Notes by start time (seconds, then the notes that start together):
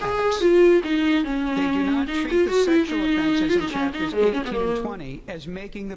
0.00 G#4
0.40 F4
0.83 D#4
1.24 C#4
2.07 D#4
2.30 F4
2.48 F#4
2.67 E4
2.88 D#4
3.49 F4
3.60 D#4
3.70 C#4
3.93 D#4
4.12 G#3
4.32 C#4
4.44 B3
4.52 A#3